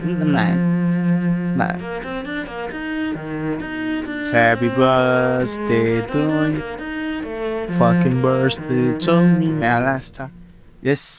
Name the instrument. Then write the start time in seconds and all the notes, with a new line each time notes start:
cello
0.00 F3
1.79 A#3
2.03 C4
2.25 D4
2.46 A#3
2.71 D#4
3.14 D#3
3.59 D#4
4.05 D4
4.53 C4
4.94 A#3
5.42 G#3
5.88 A#3
6.08 C4
6.29 D4
6.56 A#3
6.78 D#4
7.23 A3
7.68 F3
8.11 A#3
8.57 D#3
9.01 F3
9.47 A#2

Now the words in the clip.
Nah. Nah. Happy birthday to you. Fucking birthday to me. Ya lah. Yes,